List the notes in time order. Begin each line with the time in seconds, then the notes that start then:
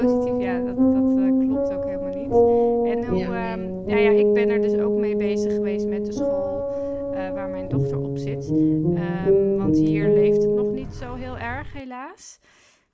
0.00 B3
0.77 C4
1.52 C#4
2.30 A#3
3.09 F#3
3.86 G#3
6.16 C#4
7.72 C#3
8.47 D#3
8.84 F3
9.24 G3
9.64 D#3
10.00 G#3